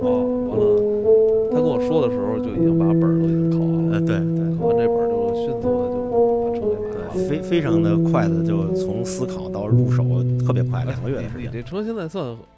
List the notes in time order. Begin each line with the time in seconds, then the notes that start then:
0.00 B3
0.53 G#3
1.03 A3
1.50 B3
2.56 E3
4.60 A#3
5.62 B3
6.11 A#3
6.61 G#3
7.13 F#3
7.65 E3
8.66 F#3
9.70 B2